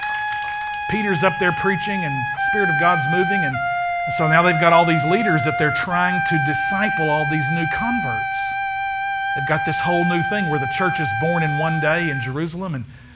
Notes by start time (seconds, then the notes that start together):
0.00 G#5
2.36 G5
3.52 F5
5.89 G5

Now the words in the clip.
Peter's up there preaching, and the Spirit of God's moving. And, so now they've got all these leaders that they're trying to disciple all these new converts. They've got this whole new thing where the church is born in one day in Jerusalem, and